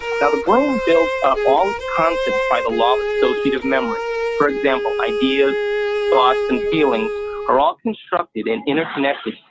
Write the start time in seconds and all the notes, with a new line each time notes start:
0.00 A#4
0.47 C5
1.34 G#4
1.58 A#4
1.79 C5
2.69 G#4
3.61 A#4
4.47 G#4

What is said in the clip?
Now, the brain builds up all its concepts by the law of associative memory. For example, ideas, thoughts, and feelings are all constructed and interconnected